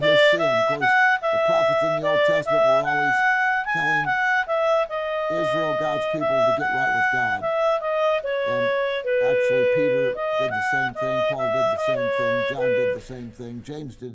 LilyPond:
\new Staff \with { instrumentName = "clarinet" } { \time 4/4 \tempo 4 = 148 d''4 e''4 fis''4 e''4~ | e''4 d''4 e''4 fis''4~ | fis''4 gis''4 fis''4 e''4 | dis''2.~ dis''16 e''8.~ |
e''16 fis''2 e''4 dis''8.~ | dis''16 cis''2 b'4.~ b'16~ | b'4 dis''4 fis''4 dis''4 | e''4 dis''8 cis''4. b'4 | }